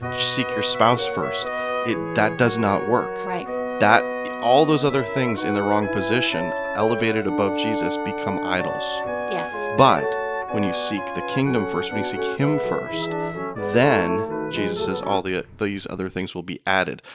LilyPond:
<<
  \new Staff \with { instrumentName = "trumpet" } { \time 4/4 \tempo 4 = 126 dis''4. e''8 fis''8 e''8 dis''4 | cis''2.~ cis''16 dis''8.~ | dis''2~ dis''16 e''4 fis''8.~ | fis''16 gis''4 a''4 g''8 fis''4~ fis''16~ |
fis''2 a''4 gis''4~ | gis''8 a''16 b''16 a''4 gis''2 | fis''2 e''2~ | e''8 d''8 cis''4 b'4 a'4 | }
  \new Staff \with { instrumentName = "horn" } { \time 4/4 b'2 cis''4 b'4~ | b'4 ais'2~ ais'16 b'8.~ | b'2~ b'16 ais'4 b'8.~ | b'4~ b'16 cis''2 a'8.~ |
a'2 d''2 | cis''2 d''4 cis''8 b'8 | a'4 fis'4 b'8 a'8 gis'4 | a'8 b'8 e'4 fis'8 gis'4 fis'8 | }
  \new Staff \with { instrumentName = "trombone" } { \time 4/4 fis'1 | gis'4 fis'2.~ | fis'2~ fis'16 e'4 fis'8.~ | fis'16 e'2. d'8.~ |
d'2 fis'2 | f'4 fis'2 f'4 | cis'4 d'8 cis'8 b4 e'8 d'8 | cis'8 b8 a4. gis8 a16 b16 cis'8 | }
  \new Staff \with { instrumentName = "tuba" } { \time 4/4 b,4 b4 ais4 b4 | e4 fis2~ fis16 b8.~ | b2~ b16 cis'4 dis'8.~ | dis'16 e'4 cis'4 a4 d'8.~ |
d'2 cis'4 b4 | gis4 a4 b4 cis'4 | fis4 b8 a8 gis8 fis8 e4 | fis8 gis8 a4 dis8 f8 fis4 | }
>>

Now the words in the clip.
Seek your spouse first. It that does not work. Right. That all those other things in the wrong position, elevated above Jesus, become idols. Yes. But when you seek the kingdom first, when you seek Him first, then Jesus says all the these other things will be added.